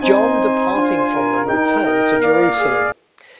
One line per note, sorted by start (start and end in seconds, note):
0.00 0.73 C4
0.00 0.74 D#4
0.00 1.11 C5
0.00 1.46 G#5
0.73 1.46 D4
0.73 1.46 F4
1.11 1.83 A#4
1.46 1.82 D#4
1.46 2.19 D#4
1.46 2.20 G5
1.83 2.56 A#4
1.83 2.19 D#5
2.19 2.92 A#3
2.19 2.92 D5
2.19 2.92 F5
2.57 2.92 G#4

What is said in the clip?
John, departing from them, returned to Jerusalem.